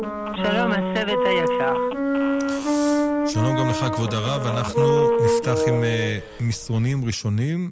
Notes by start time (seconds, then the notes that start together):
0.00 G#3
0.36 F#3
1.08 B3
1.91 C#4
2.63 D4
3.33 D#4
4.03 G#3
4.73 A#3
5.42 D#3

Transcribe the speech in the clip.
שלום הצוות היקר. שלום גם לך, כבוד הרב. אנחנו נפתח עם uh, מסרונים ראשונים.